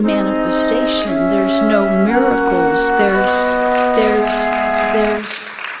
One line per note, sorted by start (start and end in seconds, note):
0.00 1.04 C4
0.00 1.03 D#4
0.00 2.08 G#4
0.00 1.07 D#5
1.04 2.07 C#4
1.04 3.13 C#4
1.04 2.07 E5
2.07 3.11 A#3
2.07 4.15 F#4
2.07 3.10 F#5
3.11 4.15 B3
3.11 5.19 B3
3.11 4.15 D#5
4.16 5.19 G#3
4.16 5.19 G#4
4.16 5.19 E5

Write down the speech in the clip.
manifestation, there's no miracles, there's, there's, there's,